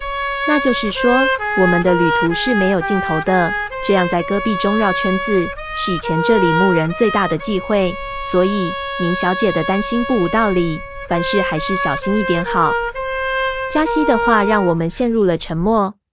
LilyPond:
\new Staff \with { instrumentName = "oboe" } { \time 4/4 \tempo 4 = 130 cis''2 c''4 gis'4 | ais'4 gis'4 g'4 gis'4 | c''4 cis''2. | dis''4 ais'2 dis''4 |
cis''1~ | cis''1 | c''4 cis''4 c''4 ais'4 | c''2 ais'2 | }